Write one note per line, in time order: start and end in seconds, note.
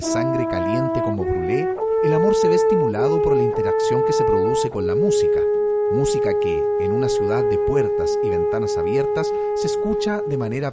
0.01 1.18 E4
1.18 1.77 F#4
1.78 2.95 A4
2.95 3.53 G#4
3.53 4.71 A4
4.72 10.60 G#4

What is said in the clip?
sangre caliente como Brulé, el amor se ve estimulado por la interacción que se produce con la música. Música que, en una ciudad de puertas y ventanas abiertas, se escucha de manera